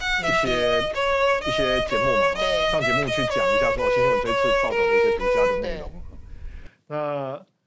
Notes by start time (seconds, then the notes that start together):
0.00 F#5
0.23 E5
0.45 D#5
0.94 C#5
1.41 D#5
1.89 C#5
2.35 D#5
2.80 E5
3.07 D#5
3.30 C#5
3.78 B4
4.25 C#5
4.70 A#4
5.19 B4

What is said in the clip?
一些一些节目嘛，哈，上节目去讲一下说新新闻这一次报道的一些独家的内容。那